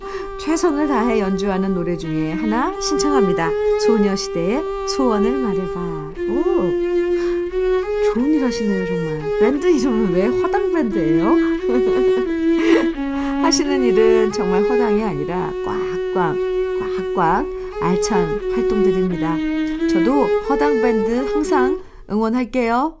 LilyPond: \new Staff \with { instrumentName = "viola" } { \time 4/4 \tempo 4 = 88 g'2. dis'4 | g'4 gis'4 g'2~ | g'4 f'2 fis'8 gis'8 | ais'4. gis'8 fis'2 |
e'4 fis'4 e'4 cis'4 | fis'4 gis'4 fis'2~ | fis'2 gis'4 fis'4 | dis'4 e'8 gis'8 a'4 gis'8 fis'8 | }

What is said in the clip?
최선을 다해 연주하는 노래 중에 하나 신청합니다. 소녀시대의 소원을 말해봐. 오! 좋은 일 하시네요, 정말. 밴드 이름은 왜 허당밴드예요? 하시는 일은 정말 허당이 아니라 꽉꽉, 꽉꽉 알찬 활동들입니다. 저도 허당밴드 항상 응원할게요.